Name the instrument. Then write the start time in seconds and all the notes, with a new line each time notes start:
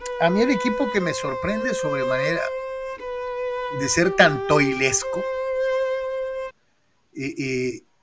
violin
0.00 B4
0.98 C5
3.00 B4
4.02 G4
5.01 C5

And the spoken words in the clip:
a mí el equipo que me sorprende sobremanera de ser tan toilesco, eh,